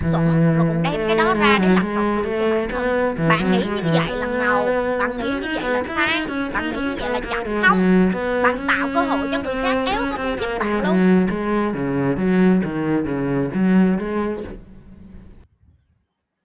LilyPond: \new Staff \with { instrumentName = "cello" } { \time 4/4 \tempo 4 = 133 e2 a4 gis8 fis8 | gis4 a4 b4 e8 fis8 | gis8 e8 b2~ b8 cis'8 | dis'8 b8 e'8 dis'8 cis'8 dis'8 cis'8 b8 |
ais8 gis8 fis4 b4 cis'4~ | cis'4 c'4 cis'8 c'8 ais8 gis8 | fis4 gis4 cis4 fis4 | dis4 cis4 fis4 gis4 | }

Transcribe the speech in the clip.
xuẩn, rồi còn đem cái đó ra để làm trò cười cho bản thân. Bạn nghĩ như vậy là ngầu, bạn nghĩ như vậy là sang, bạn nghĩ như vậy là chảnh không bạn tạo cơ hội cho người khác éo có muốn giúp bạn luôn.